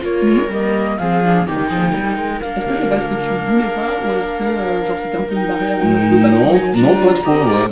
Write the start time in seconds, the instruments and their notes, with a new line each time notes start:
0.00 cello A#3, viola F4 A#4, flute C#5
0.28 cello G#3
0.48 cello G3, viola A#3, flute D#5
0.97 cello F3, viola C4 G#4, flute F5
1.23 viola D4
1.46 cello D#3, viola D#4 G4, flute G5
1.68 cello F3, viola G#4
1.91 cello G3, viola A#4
2.17 cello G#3
2.41 cello A#3, viola D4, flute F5
5.29 cello D#4, viola D#4, flute G5
6.52 flute G#5
6.73 cello D4, viola F4, flute A#5
7.23 cello C4, viola G4 D#5
7.43 cello A#3, viola D5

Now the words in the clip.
Mhm. non jamais. Est-ce que c'est parce que Euh, tu voulais pas ou est-ce que euh, genre c'était un peu une barrière en mode de pas trop non, non, pas trop, ouais.